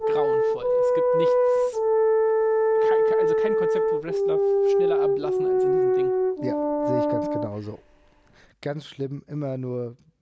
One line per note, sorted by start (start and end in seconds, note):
0.00 0.58 A4
0.61 1.73 B4
1.73 4.04 A4
4.08 5.21 G4
5.21 6.36 F#4
6.36 7.52 D4